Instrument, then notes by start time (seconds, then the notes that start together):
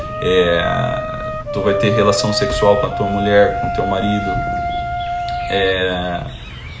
flute
0.00 D#5
1.45 D5
2.16 D#5
2.89 F5